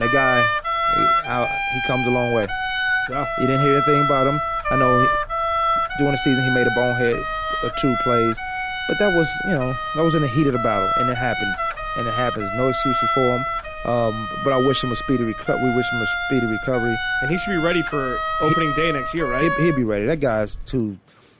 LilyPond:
\new Staff \with { instrumentName = "oboe" } { \time 4/4 \tempo 4 = 97 d''4 e''4 g''2 | fis''4 e''2~ e''8 d''8~ | d''8 e''4 fis''2 dis''8~ | dis''8 e''4 fis''2 dis''8~ |
dis''4 e''4 fis''8. e''16 dis''4 | e''2 dis''2~ | dis''4 f''2 fis''4 | f''4 dis''2 cis''4 | }